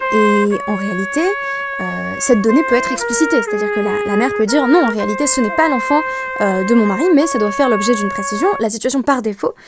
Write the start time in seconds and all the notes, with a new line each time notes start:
0.00 C5
0.50 C#5
2.47 C5
2.99 A#4
3.47 G#4
4.47 A#4
4.98 C5
7.18 C#5